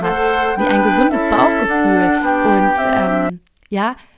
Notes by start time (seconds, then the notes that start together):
0.00 A3 A4 C5 F#5
0.55 B3 D4 B4 G5
1.10 C#4 E4 A4 E5
1.66 D4 F#5
2.21 B3 G4 G5
2.76 C4 E5
3.05 D4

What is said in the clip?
hat, wie ein gesundes Bauchgefühl und ähm, ja,